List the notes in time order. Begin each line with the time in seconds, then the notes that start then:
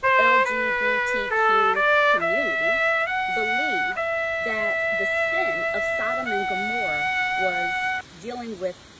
0.03 C5
0.45 B4
1.31 A4
1.75 D5
2.20 E5
3.07 F#5
3.96 E5
6.25 F#5